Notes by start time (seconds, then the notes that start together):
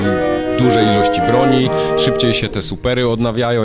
0.00 B3 D#4 F#4 D#5
0.19 F4 D5
0.41 F#4 D#5
0.59 A#3 F5
0.82 G#3 B4
1.19 A#3 D4 A#4
1.43 G#4
1.62 D#3 A#3 G4 D#5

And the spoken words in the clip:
dużej ilości broni, szybciej się te supery odnawiają.